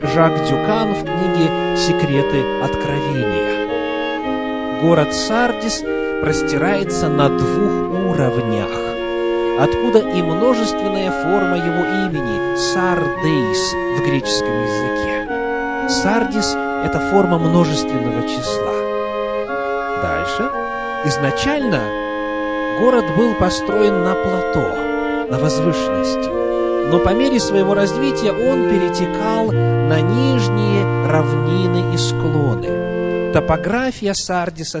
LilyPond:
<<
  \new Staff \with { instrumentName = "clarinet" } { \time 4/4 \tempo 4 = 57 dis''4 cis''2 c''8 cis''8 | dis''4. ais'4 gis'4 cis''8~ | cis''4. dis''4 f''8 fis''8 gis''8~ | gis''8 ais''4 gis''4 fis''4 f''8~ |
f''8 dis''2 f''4 g''8~ | g''8 gis''2 f''4. | dis''4 d''4 c''2 | ais'2. c''4 | }
  \new Staff \with { instrumentName = "saxophone" } { \time 4/4 g'4 gis'4 ais'4 gis'4~ | gis'4. g'4 f'4.~ | f'8 ais'4 gis'2 cis''8~ | cis''4. c''4 ais'4 gis'8~ |
gis'4. c''4 cis''4.~ | cis''8 c''2. ais'8 | c''4. ais'4. a'4 | f'1 | }
  \new Staff \with { instrumentName = "viola" } { \time 4/4 ais4 f'4 dis'2~ | dis'2 cis'8 c'4 ais8~ | ais8 f'4 dis'4 cis'8 dis'8 f'8~ | f'8 fis'8 f'8 dis'4 cis'4.~ |
cis'8 dis'4 gis'2 ais'8~ | ais'8 dis'2. d'8 | c'4 f'4 g'4 f'8 dis'8 | d'2. a4 | }
  \new Staff \with { instrumentName = "tuba" } { \time 4/4 dis4 f4 g4 gis8 ais8 | c'4 cis'8 dis'8 dis8 f4 ais8~ | ais4. c'4 cis'4 cis8~ | cis8 fis4 gis4 ais8 c'8 cis'8~ |
cis'8 c'4 gis4 cis'4 ais8~ | ais8 gis2 a4.~ | a4 ais4 dis4 f4 | ais,2. f4 | }
>>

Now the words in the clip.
Жак Дюкан в книге «Секреты откровения». Город Сардис простирается на двух уровнях, откуда и множественная форма его имени– Сардейс в греческом языке. Сардис– это форма множественного числа. Дальше. Изначально город был построен на плато, на возвышенности– но по мере своего развития он перетекал на нижние равнины и склоны. Топография Сардиса